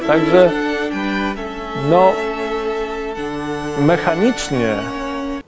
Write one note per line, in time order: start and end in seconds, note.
0.00 0.45 C#4
0.00 0.45 E4
0.00 0.93 A4
0.00 0.46 E5
0.45 0.90 D4
0.45 1.35 D4
0.45 0.90 F#5
0.90 1.37 G3
0.90 1.36 B4
0.90 1.35 G5
1.35 3.17 A3
1.35 3.15 C#4
1.35 4.52 A4
1.35 3.14 E5
3.14 4.06 D3
3.14 4.52 D4
3.14 5.40 F#5
4.06 4.51 D4
4.52 5.41 A#3
4.52 5.41 C#4
4.52 5.41 C#5